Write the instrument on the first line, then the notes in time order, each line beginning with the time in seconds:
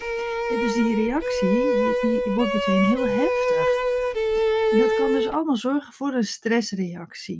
violin
0.00 A#4
1.20 B4
2.38 C#5
2.96 B4
4.14 A4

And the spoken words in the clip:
Dus die reactie die, die wordt meteen heel heftig. En dat kan dus allemaal zorgen voor een stressreactie.